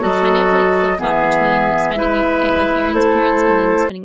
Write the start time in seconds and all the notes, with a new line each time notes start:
0.00 F#3 F#4 A4 D#5
0.97 E3 B3 G#4 E5
1.95 G#3 E4 B4
2.93 A3 A4 C5